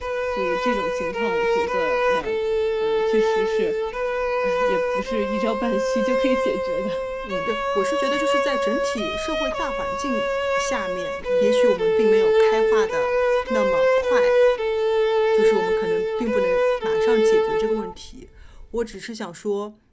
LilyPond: \new Staff \with { instrumentName = "violin" } { \time 4/4 \tempo 4 = 107 b'2 ais'4 b'4 | a'2. b'4~ | b'4 c''2.~ | c''4 cis''2. |
dis''4 cis''2. | b'4 a'2 b'4 | c''4 b'4 a'2~ | a'4 b'4 a'2 | }